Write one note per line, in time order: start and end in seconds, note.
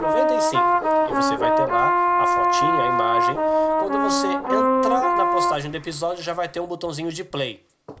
0.00 0.54 D#4
0.54 0.81 F4
0.82 1.10 D#4
1.11 1.39 C#4
1.40 1.68 D#4
1.68 3.35 F4
3.35 3.87 D#4
3.87 4.43 C#4
4.46 5.02 C4
5.02 5.57 F4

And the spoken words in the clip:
95, e você vai ter lá a fotinha, a imagem. Quando você entrar na postagem do episódio, já vai ter um botãozinho de play.